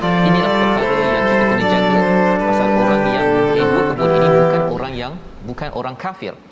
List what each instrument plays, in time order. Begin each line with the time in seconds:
0.00 cello F3, trombone F4, oboe A4, violin D5
0.42 cello G3
0.78 cello A3, trombone E4, violin C5
1.20 cello G3
1.59 cello F#3, trombone D4, violin D5
1.99 violin C5
2.38 cello G3, violin B4
2.79 oboe G4
3.17 cello D3, violin A4
3.57 trombone C4, oboe F#4
3.95 cello E3, trombone B3, oboe E4, violin G4